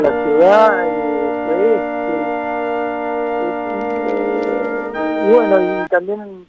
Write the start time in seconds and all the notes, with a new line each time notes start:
0.00 A#3 D4 A#4 F5
4.93 D#4 G5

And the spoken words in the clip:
la ciudad, eh, fue este. Eh, y bueno, y también